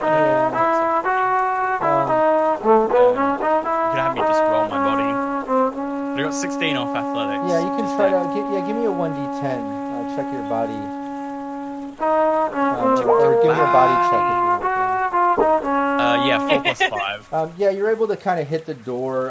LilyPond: \new Staff \with { instrumentName = "trombone" } { \time 4/4 \tempo 4 = 115 dis'4 e'4 fis'4. e'8 | dis'4 a8 b8 cis'8 dis'8 e'4 | dis'4 cis'4. c'8 cis'4~ | cis'1~ |
cis'1~ | cis'2. dis'4 | cis'8 c'8 ais4 f'2 | fis'4 f'8 dis'8 cis'2 | }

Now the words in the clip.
I don't know what works off body. Um, Um, you can have me just roll my body. But I got 16 off athletics. yeah, you can try that. to, gi- yeah, give me a 1d10. Uh, check your body. Um, or, or your give me a body check if you want, yeah. Uh, yeah, four plus five. Um, yeah, you're able to kind of hit the door.